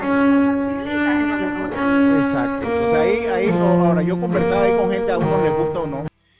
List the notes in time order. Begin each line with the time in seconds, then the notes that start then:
0.00 C#4
0.85 D4
1.75 C#4
2.63 A#3
3.47 F3
4.37 A#3
5.21 D#3